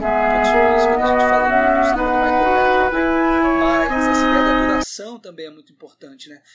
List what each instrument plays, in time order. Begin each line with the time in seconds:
0.00 bassoon G#3, clarinet B3, oboe G#4, flute E5
0.51 bassoon A#3
0.96 bassoon B3, oboe F#4, flute D#5
1.47 bassoon C#4, flute E5
1.93 bassoon D#4, oboe B4, flute F#5
2.42 clarinet F#4
2.91 clarinet E4, bassoon E4, flute G#5
3.42 oboe C#5
3.87 bassoon C4, clarinet D#4, oboe D#5